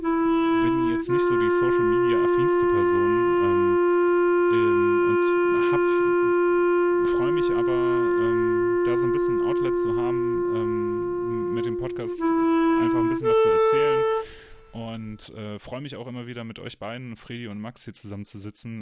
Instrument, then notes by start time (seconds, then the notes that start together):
clarinet
0.00 E4
1.04 F4
12.17 E4
13.21 A4